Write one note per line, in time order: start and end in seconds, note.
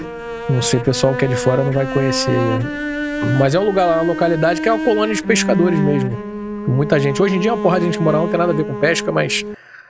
0.00 0.85 A#3
0.85 1.72 B3
1.74 2.61 C4
2.61 3.48 D4
3.48 5.22 D#4
5.23 6.10 G3
6.10 9.55 G#3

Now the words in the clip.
Não sei, pessoal que é de fora não vai conhecer. Mas é um lugar lá, uma localidade que é uma colônia de pescadores mesmo. Muita gente. Hoje em dia, uma porrada de gente que mora lá não tem nada a ver com pesca, mas